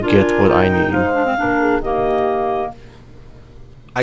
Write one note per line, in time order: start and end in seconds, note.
0.00 0.46 D4
0.00 0.67 F4
0.00 0.92 A#4
0.06 0.48 G#5
0.46 0.91 D#4
0.46 0.91 G5
0.70 1.13 D#4
0.91 1.36 G#3
0.91 1.37 C5
0.91 1.81 F5
1.13 1.24 D4
1.25 1.36 C4
1.37 1.81 A#3
1.37 1.82 D4
1.37 1.60 A#4
1.60 1.81 G#4
1.81 2.70 D#3
1.81 2.74 A#3
1.81 2.71 G4
1.81 2.71 D#5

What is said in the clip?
get what I need. I